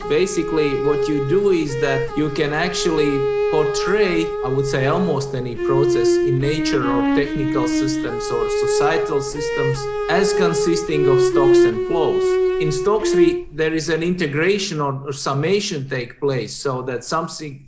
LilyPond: \new Staff \with { instrumentName = "viola" } { \time 4/4 \tempo 4 = 143 gis'1 | ais'4 gis'2.~ | gis'1~ | gis'4~ gis'16 f'2 dis'8.~ |
dis'16 cis'4 dis'2 gis'8.~ | gis'2~ gis'16 ais'4 gis'8.~ | gis'2 fis'4 f'4 | fis'2. f'4 | }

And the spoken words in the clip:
Basically, what you do is that you can actually portray, I would say, almost any process in nature or technical systems or societal systems as consisting of stocks and flows. In stocks, we there is an integration or, or summation take place so that something